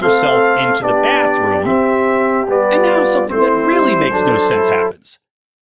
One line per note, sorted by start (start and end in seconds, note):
0.00 0.81 A3
0.00 0.80 C4
0.00 0.82 A4
0.00 0.82 F5
0.80 1.63 B3
0.80 1.62 D4
0.80 2.88 G4
0.80 1.64 D5
1.64 2.46 C4
1.64 2.47 C4
1.64 2.47 E5
2.47 3.29 G3
2.47 3.27 B3
2.47 3.29 D5
2.89 3.30 F4
3.27 3.70 A3
3.27 4.10 C4
3.27 4.12 E4
3.27 4.91 C5
3.70 4.11 G3
4.12 4.91 F#3
4.12 4.53 D4
4.12 4.91 A4
4.53 4.91 E4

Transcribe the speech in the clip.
herself into the bathroom. And now something that really makes no sense happens.